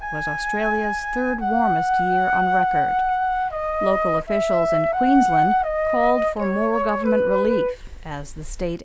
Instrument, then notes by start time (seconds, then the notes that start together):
flute
0.00 G#5
1.39 F#5
3.50 D#5
4.27 E5
4.93 F#5
5.63 D#5
6.38 C#5
7.04 B4